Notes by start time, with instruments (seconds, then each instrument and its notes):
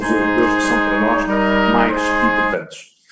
0.00 bassoon G#2, clarinet D#4, oboe G#4, flute C5
0.62 bassoon G#3
0.94 flute C#5
1.26 bassoon G3, oboe A#4, flute D#5
1.88 bassoon G#3, oboe G#4, flute C5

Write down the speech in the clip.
os europeus que são para nós mais importantes.